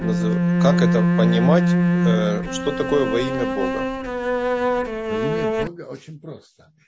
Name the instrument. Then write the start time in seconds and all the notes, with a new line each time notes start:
cello
0.00 F3
2.45 C4
4.04 B3
4.85 A3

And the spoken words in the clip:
как это понимать, э, что такое во имя Бога? Во имя Бога очень просто.